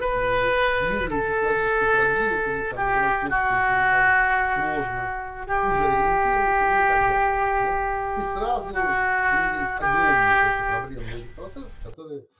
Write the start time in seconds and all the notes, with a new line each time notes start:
0.00 B4
1.10 A4
2.76 G4
3.29 F#4
5.46 G4
8.73 F#4
9.80 G4